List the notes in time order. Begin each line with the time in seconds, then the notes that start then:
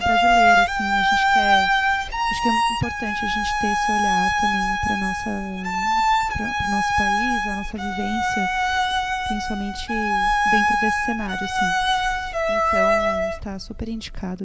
0.00 F5
0.67 G5
2.11 A#5
2.82 G#5
5.64 A5
6.30 G#5
7.77 F#5
9.88 G#5
11.27 F#5
12.33 E5